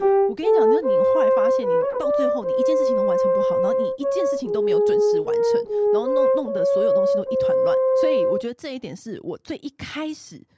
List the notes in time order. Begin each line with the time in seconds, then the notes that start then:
0.00 G4
0.42 A4
0.82 C5
1.62 B4
1.81 C#5
1.92 B4
2.01 D5
2.42 C5
4.00 C#5
4.44 G#4
5.25 A#4
5.65 G#4
6.03 C5
6.44 C#5
7.25 C5